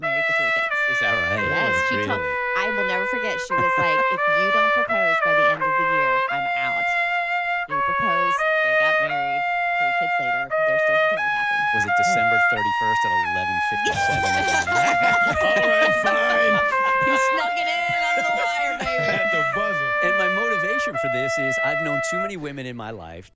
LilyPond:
\new Staff \with { instrumentName = "trumpet" } { \time 4/4 \tempo 4 = 86 e''4 d''4 c''4 b'4~ | b'4 c''4 d''4 e''8 d''8 | c''4 f''2 cis''4 | dis''4 f''2 dis''4 |
gis''4 f''4 ais''4 gis''4 | g''4 f''4 dis''4 d''4 | c''4 f''2 e''4 | d''2 e''2 | }